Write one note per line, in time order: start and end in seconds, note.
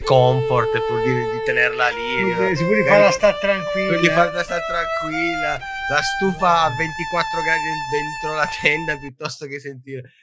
0.02 1.90 A4
1.90 2.54 A#4
2.55 3.19 C5
3.20 4.47 D5
4.48 5.11 E5
5.11 5.59 F5
5.60 6.38 G5
6.38 9.09 A5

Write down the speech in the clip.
comfort pur di, di tenerla lì. Pur di- Si può farla stare tranquilla. Quindi eh. farla stare tranquilla, la stufa a 24 gradi den- dentro la tenda piuttosto che sentire.